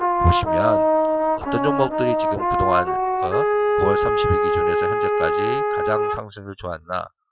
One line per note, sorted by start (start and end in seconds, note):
0.00 0.44 F4
0.44 1.39 D#4
1.44 1.90 C#4
1.90 2.37 D#4
2.38 2.86 F4
2.86 3.31 F#4
3.31 6.16 G#4